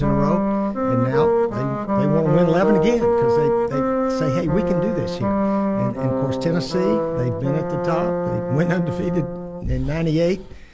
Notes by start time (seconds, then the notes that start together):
0.00 G3
0.73 C4
1.11 A#3
1.49 G#3
1.86 G3
2.23 F3
2.60 D#3
2.99 A#3
3.69 C4
4.46 F3
5.20 G3
5.93 C3
6.68 E3
7.42 F3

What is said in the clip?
in a row. And now they they want to win 11 again because they, they say, hey, we can do this here. And, and of course, Tennessee, they've been at the top. They went undefeated in 98.